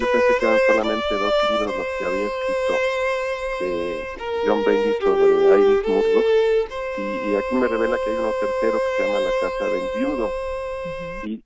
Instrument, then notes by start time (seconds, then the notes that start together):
violin
0.00 B4
0.39 C5
0.83 D5
1.66 C5
4.19 A#4
5.00 G4
5.83 A4
6.70 C5